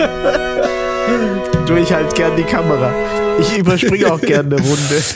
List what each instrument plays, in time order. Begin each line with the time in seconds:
0.00 cello B3, viola F#4, violin D#5 F#5
0.60 violin C#5 E5
1.18 violin B4 D#5
1.79 cello A3
2.40 cello G#3, viola G#4, violin E5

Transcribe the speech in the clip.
durch halt gern die Kamera. Ich überspringe auch gerne eine Runde.